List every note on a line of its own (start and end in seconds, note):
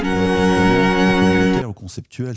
0.00 1.62 F#3
0.00 1.62 C#4
0.00 1.62 A#4
0.00 1.62 F#5